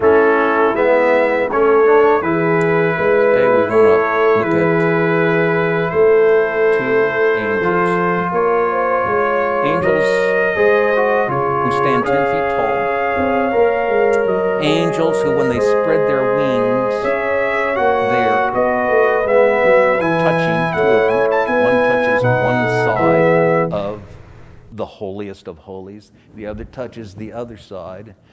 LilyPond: <<
  \new Staff \with { instrumentName = "trumpet" } { \time 4/4 \tempo 4 = 81 a'4 e''4 cis''4 b'4~ | b'4 cis''4 b'2 | c''2.~ c''16 cis''8.~ | cis''4~ cis''16 dis''2 cis''8.~ |
cis''16 f''2. dis''8.~ | dis''2. e''4 | fis''4 dis''4 e''4 gis''4 | fis''8 gis''16 a''16 gis''4 fis''4 e''4 | }
  \new Staff \with { instrumentName = "horn" } { \time 4/4 e'2 a'4 gis'4 | b'4 a'4 gis'2 | a'2.~ a'16 ais'8 c''16~ | c''16 cis''2 c''4 gis'8.~ |
gis'16 cis''2.~ cis''8.~ | cis''4 c''2 cis''4~ | cis''4 b'2. | cis''4 b'4. a'8 gis'4 | }
  \new Staff \with { instrumentName = "trombone" } { \time 4/4 cis'4 b4 cis'8 d'8 e'4~ | e'1~ | e'2~ e'16 f'4.~ f'16~ | f'4~ f'16 ais'4 gis'8 fis'8 f'8.~ |
f'16 gis'2 ais'4. gis'16~ | gis'16 ais'8. gis'2. | fis'2 b4 e'4~ | e'2 dis'4 b4 | }
  \new Staff \with { instrumentName = "tuba" } { \time 4/4 a4 gis4 a4 e4 | gis4 a4 e2 | a2~ a16 f4 ais8.~ | ais16 gis4 fis4 gis4 cis8.~ |
cis16 cis'4. c'8 ais8 gis8 fis8.~ | fis4 gis2 cis'4 | ais4 b8 a8 gis8 fis8 e4 | a4 b4 b,4 e4 | }
>>